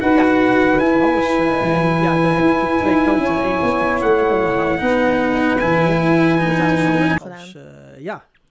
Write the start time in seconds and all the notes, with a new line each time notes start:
0.00 D#4 F#4 B4 F#5
0.79 E4 G#5
1.62 E3
2.39 E4
2.80 D#4
3.17 C#4 C#5
3.62 B3
4.01 A3 F#5
4.78 B3 D#4 B4
5.59 E3 E4 G#5
6.38 D#4